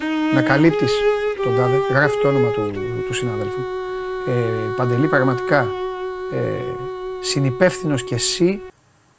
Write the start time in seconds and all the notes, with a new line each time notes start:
0.00 D#4
0.68 G#4
1.36 G4
2.01 G#4
2.75 F#4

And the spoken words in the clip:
να καλύπτεις τον τάδε, γράφει το όνομα του, του συναδέλφου. Ε, Παντελή, πραγματικά ε, συνυπεύθυνος και εσύ